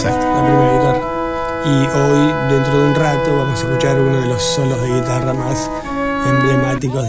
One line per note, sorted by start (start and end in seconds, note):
0.00 0.99 B3
0.00 0.98 D#4
0.00 5.81 B4
0.00 0.98 F#5
0.98 6.78 E4
0.98 2.91 E4
0.98 6.78 G#5
2.91 4.85 E3
4.87 5.35 E4
5.35 5.83 D#4
5.83 6.78 C#4
5.83 6.78 C#5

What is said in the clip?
Exacto. La primera guitarra. Y hoy, dentro de un rato, vamos a escuchar uno de los solos de guitarra más emblemáticos